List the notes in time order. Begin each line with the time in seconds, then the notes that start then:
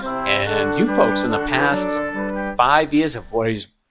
0.00 C3 C4 E4 C5
0.45 D3 D4 F#4 A4
0.86 G3 G4 B4
1.27 D3 F#4 A4
1.49 E3 G4
1.69 F#3 A4 D5
1.93 D3
2.13 G3 B4
2.34 G4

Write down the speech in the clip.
And you folks in the past five years have raised